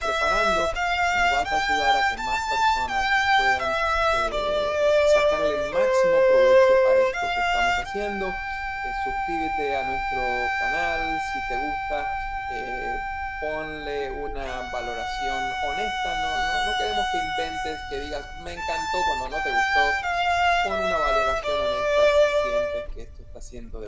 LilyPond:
\new Staff \with { instrumentName = "violin" } { \time 4/4 \tempo 4 = 84 e''4 f''4 g''4 a''4 | g''4 e''4 d''2 | c''2 f''4 g''4~ | g''1~ |
g''1~ | g''16 fis''2.~ fis''8.~ | fis''2 a''4 g''4 | f''4 e''4 d''2 | }